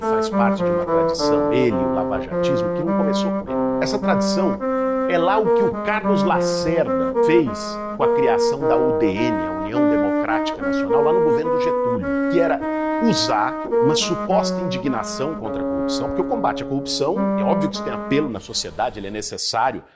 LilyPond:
\new Staff \with { instrumentName = "bassoon" } { \time 4/4 \tempo 4 = 105 a8 g8 f8 e8 d4 c4 | f4 g4 c4 g4 | c'4. ais8 gis8 g8 f4 | c'8 ais8 gis4 ais4 dis4 |
dis'4 d'4 dis'8 cis'8 ais4 | b4 cis'4 dis'2 | ais8 gis8 fis4 gis4 cis4~ | cis2 g4 gis4 | }